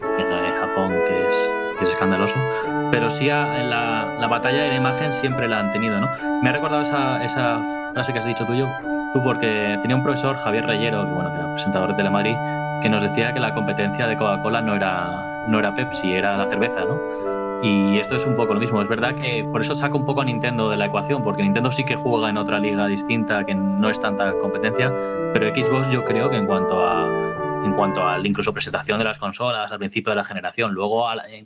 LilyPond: <<
  \new Staff \with { instrumentName = "trumpet" } { \time 4/4 \tempo 4 = 68 a'4 b'4 cis''4 fis''4~ | fis''4 g''4 e''4 fis''4~ | fis''4 g''4 fis''2~ | fis''1~ |
fis''2.~ fis''8 e''8~ | e''4. fis''2~ fis''8~ | fis''1 | e''2 d''4. c''8 | }
  \new Staff \with { instrumentName = "horn" } { \time 4/4 e'2 a'2~ | a'4 b'4 a'2~ | a'1~ | a'1~ |
a'2~ a'8 b'4.~ | b'8 a'2.~ a'8~ | a'2. b'4~ | b'4 a'4. g'8 fis'4 | }
  \new Staff \with { instrumentName = "trombone" } { \time 4/4 cis'4 b4 e'4 d'4~ | d'2 e'4 d'4~ | d'4 e'4 d'2~ | d'1~ |
d'1~ | d'8 cis'4 d'2~ d'8~ | d'1~ | d'4 cis'8 b8 a4 d'4 | }
  \new Staff \with { instrumentName = "tuba" } { \time 4/4 a4 gis4 a4 d4 | d'8 cis'8 b4 cis'4 d'4~ | d'4 cis'4 d'2 | d1~ |
d4. d'8 cis'8 b8 a8 g8~ | g8 a4 d2~ d8~ | d4 d'4. cis'8 b8 a8 | g8 e8 a8 g8 fis8 e8 d4 | }
>>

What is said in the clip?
Y en Japón, que es, que es escandaloso. Pero sí, a, en la, la, batalla de la imagen siempre la han tenido, ¿no? Me ha recordado esa, esa frase que has dicho tú, tú, porque tenía un profesor, Javier Reyero, que bueno, que era presentador de Telemadrid, que nos decía que la competencia de Coca-Cola no era, no era Pepsi, era la cerveza, ¿no? Y esto es un poco lo mismo. Es verdad que por eso saca un poco a Nintendo de la ecuación, porque Nintendo sí que juega en otra liga distinta, que no es tanta competencia, pero Xbox yo creo que en cuanto a en cuanto a incluso presentación de las consolas al principio de la generación, luego en